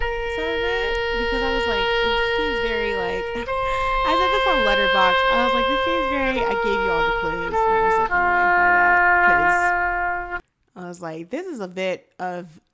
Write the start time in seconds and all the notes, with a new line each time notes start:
0.00 A#4
3.46 C5
6.35 A#4
7.51 A4
8.09 F4